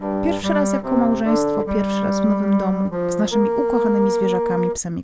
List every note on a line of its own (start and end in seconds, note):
0.00 0.41 G2
0.43 0.82 G3
0.82 1.23 C3
1.23 1.65 D3
1.66 2.90 G3
2.90 3.30 F3
3.30 4.75 A#3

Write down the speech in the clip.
Pierwszy raz jako małżeństwo, pierwszy raz w nowym domu, z naszymi ukochanymi zwierzakami, psem i